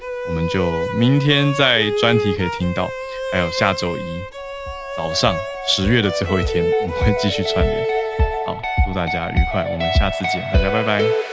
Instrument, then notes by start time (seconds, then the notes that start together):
violin
0.00 B4
1.28 C#5
1.74 G#4
2.38 A#4
2.60 C5
4.31 C#5
6.02 D5
6.25 E5
6.47 A4
6.88 B4
7.32 A4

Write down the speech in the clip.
我们就明天在专题可以听到，还有下周一早上十月的最后一天，我们会继续串联。好，祝大家愉快，我们下次见，大家拜拜。